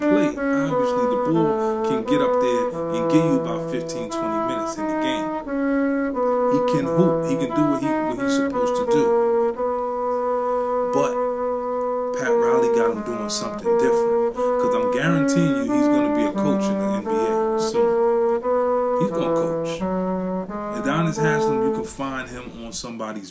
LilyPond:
\new Staff \with { instrumentName = "bassoon" } { \time 4/4 \tempo 4 = 88 d'8 cis'8 b4 a4 b4 | e2 e'4 dis'4 | cis'4 b4 e4 e'8 dis'8 | cis'8 b8 ais4 b2~ |
b2 ais4 gis4 | ais4 b4 cis'4 d'4 | g4 a4 ais4 b4 | e4 fis4 gis4 a4 | }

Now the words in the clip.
play. Obviously, the ball can get up there and give you about 15, 20 minutes in the game. He can hoop. He can do what he what he's supposed to do. But Pat Riley got him doing something different. Because I'm guaranteeing you he's going to be a coach in the NBA soon. He's going to coach. Udonis Haslem, you can find him on somebody's